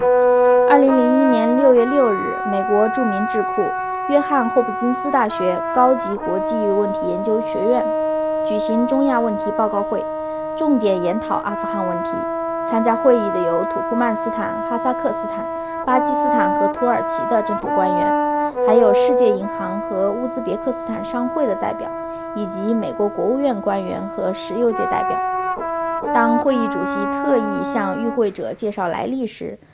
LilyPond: \new Staff \with { instrumentName = "trombone" } { \time 4/4 \tempo 4 = 68 b4 dis'4 fis'2~ | fis'2 e'4 dis'4~ | dis'1~ | dis'4 e'2.~ |
e'2 d'4 e'4 | d'4 b4 e'2~ | e'1 | fis'4 e'8 d'8 cis'2 | }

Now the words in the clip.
二零零一年六月六日，美国著名智库约翰霍普金斯大学高级国际问题研究学院举行中亚问题报告会，重点研讨阿富汗问题。参加会议的有土库曼斯坦、哈萨克斯坦、巴基斯坦和土耳其的政府官员。还有世界银行和乌兹别克斯坦商会的代表，以及美国国务院官员和石油界代表。当会议主席特意向与会者介绍来历时，